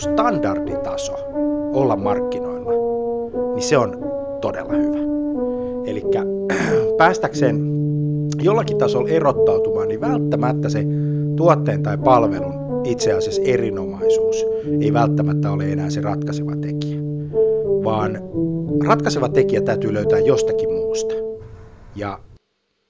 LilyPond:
\new Staff \with { instrumentName = "tuba" } { \time 4/4 \tempo 4 = 90 d'4 cis'4 d'4 b4 | ais4 b4 cis'4 d'4 | b4 g4 a4 d4~ | d4 gis4 a4 d4~ |
d2 d'8 cis'8 b8 a8 | g4 a4 d2~ | d2 a8 g8 fis8 e8 | d4 g4 a2 | }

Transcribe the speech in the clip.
standarditaso olla markkinoilla, niin se on todella hyvä. Eli päästäkseen jollakin tasolla erottautumaan, niin välttämättä se tuotteen tai palvelun itse asiassa erinomaisuus ei välttämättä ole enää se ratkaiseva tekijä vaan ratkaiseva tekijä täytyy löytää jostakin muusta. Ja